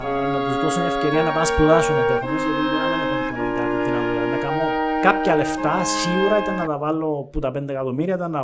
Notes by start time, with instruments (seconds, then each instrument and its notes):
0.00 bassoon C#4, clarinet G#4, oboe C#5, flute F5
1.11 bassoon A#3, clarinet A#4, flute G5
2.21 bassoon C4, clarinet D#4, oboe C5, flute G#5
3.34 bassoon D4, clarinet F4, oboe A#4
4.45 clarinet D#4, bassoon D#4, flute G5
5.56 bassoon G#3, oboe C5, flute G#5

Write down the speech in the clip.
να τους δώσουν ευκαιρία να πάνε να σπουδάσουν ενδεχομένως, γιατί μπορεί να μην έχουν οικονομικά τη δυνατότητα. Να κάνω κάποια λεφτά, σίγουρα ήταν να τα βάλω που τα 5 εκατομμύρια, ήταν να